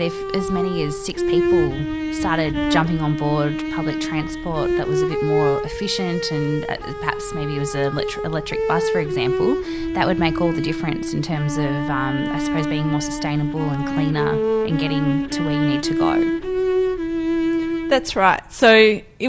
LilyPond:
\new Staff \with { instrumentName = "viola" } { \time 4/4 \tempo 4 = 106 g'2 f'4 dis'4~ | dis'8 d'8 dis'2. | f'8 fis'8 gis'4 ais'2 | gis'2. a'4 |
fis'4 e'2. | d'1 | cis'4 a4 cis'4 d'4 | e'4 fis'4 e'2 | }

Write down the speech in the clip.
if as many as six people started jumping on board public transport that was a bit more efficient and uh, perhaps maybe it was an electric, electric bus, for example, that would make all the difference in terms of, um, I suppose, being more sustainable and cleaner and getting to where you need to go. That's right. So it